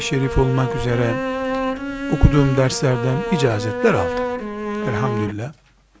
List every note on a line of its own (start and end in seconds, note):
0.00 0.88 A#3
0.89 1.76 C4
1.76 2.64 C#4
2.65 3.51 A#3
3.51 4.39 B3
4.39 5.27 G#3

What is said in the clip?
şerif olmak üzere okuduğum derslerden icazetler aldım. Elhamdülillah.